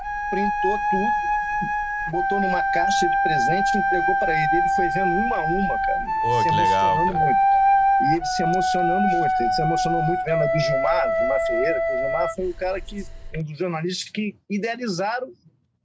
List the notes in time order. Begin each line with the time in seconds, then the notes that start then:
0.00 G#5
2.11 G5
6.05 A5
7.12 G5
8.19 F#5
10.25 E5